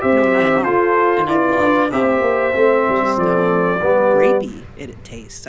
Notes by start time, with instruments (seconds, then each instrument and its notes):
0.00 tuba C4, trombone G4, horn C5, trumpet E5
0.63 trombone F4, tuba F4, horn A4, trumpet C5
1.27 tuba E4, horn B4, trumpet D5
1.59 tuba D4
1.91 tuba C4, trombone G4, horn C5, trumpet E5
2.21 tuba A#3
2.53 tuba A3, trombone C4
2.87 tuba G3, horn G4
3.16 tuba F3, horn A4, trumpet D5
3.81 tuba G3, trombone B3, horn G4